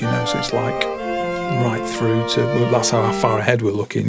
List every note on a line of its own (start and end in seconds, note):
0.00 0.48 B3
0.00 0.48 D4
0.00 0.50 D5
0.00 0.24 G5
0.24 0.48 F5
0.48 0.73 C4
0.48 0.97 G4
0.48 1.93 C5
0.48 0.97 D#5
0.74 0.97 A#3
0.97 1.21 A3
0.97 2.92 F4
0.97 1.94 F5
1.21 1.45 F3
1.45 1.69 G3
1.74 1.94 A3
1.93 2.68 A#3
1.93 3.40 A#4
1.93 2.91 D5
2.69 2.93 A3
2.91 3.40 G3
2.91 3.40 G4
2.91 3.40 E5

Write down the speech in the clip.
You know, so it's like right through to. Well, that's how far ahead we're looking.